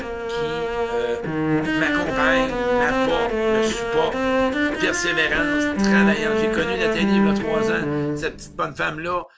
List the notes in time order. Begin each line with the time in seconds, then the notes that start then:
0.00 A#3
1.25 D#3
1.65 D#4
1.83 D4
2.09 C4
2.49 B3
2.89 C4
3.09 A#3
3.29 A3
3.72 A#3
4.12 C4
4.53 D4
4.75 D#4
4.90 F4
5.36 D4
5.75 G3
6.17 A3
6.60 A#3
6.77 A3
6.99 G3
7.42 A3
7.80 D3